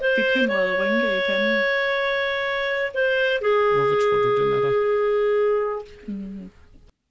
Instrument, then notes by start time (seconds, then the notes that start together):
clarinet
0.00 C5
0.48 C#5
2.94 C5
3.41 G#4